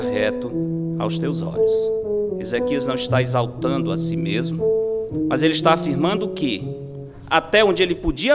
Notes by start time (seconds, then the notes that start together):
0.00 B3
0.50 E3
1.54 A3
2.03 G#3
2.28 F#3
2.57 B3
3.09 B2
3.58 E3
4.58 A3
5.11 D#3
5.60 F3
6.11 F#3
6.60 C#3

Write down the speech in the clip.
reto aos teus olhos. Ezequias não está exaltando a si mesmo, mas ele está afirmando que, até onde ele podia